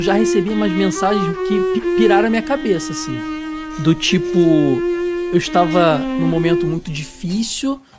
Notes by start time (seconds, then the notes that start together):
0.00 F4
0.49 D#4
0.94 G4
1.34 F#4
1.83 F4
2.26 D#4
4.08 F4
5.46 D#4
5.87 C4
6.34 F4